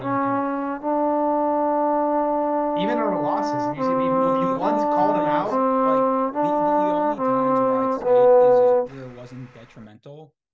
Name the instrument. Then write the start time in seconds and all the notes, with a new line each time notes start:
trombone
0.00 C#4
0.81 D4
3.76 C4
4.60 D4
5.50 C4
6.32 D4
7.16 C4
8.02 B3